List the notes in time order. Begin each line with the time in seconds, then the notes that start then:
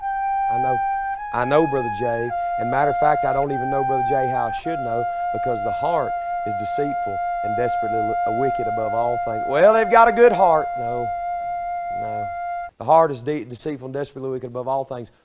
0.00 G5
1.15 G#5
2.29 F5
3.46 G5
4.63 F5